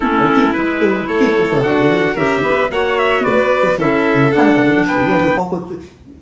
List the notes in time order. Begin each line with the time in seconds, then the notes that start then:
0.00 A3 C#4 E4 A4
0.53 G#3 E4 B4
1.07 A3 A4 C#5
1.62 D4 F#4 F#5
2.12 C#4 G4 A#4 E5
2.42 B3 B4
2.70 A#3 F#4 C#5 F#5
2.98 E5
3.22 B3 B4 D5
3.78 C#4 E4 A4 E5
4.30 D4 F#5
4.86 B3 B4 G5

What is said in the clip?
而这部东这部分很多东西是习得的，对，就是我们看到很多的实验，就包括最。